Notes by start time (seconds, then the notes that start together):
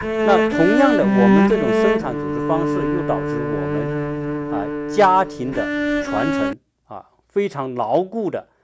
0.01 A3
0.51 D4
1.01 G3
1.50 A3
2.00 D3
5.55 D4
6.05 C#4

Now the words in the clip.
那同样的，我们这种生产组织方式又导致我们啊家庭的传承啊非常牢固的